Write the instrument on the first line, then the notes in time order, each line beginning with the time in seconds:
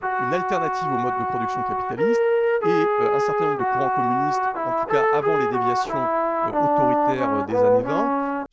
trombone
0.01 F#4
1.97 A#4
2.61 G#4
3.59 F#4
4.55 E4
4.88 A4
5.21 G#4
5.53 F#4
5.88 E4
6.52 D4
7.16 C#4
7.51 B3
7.83 C#4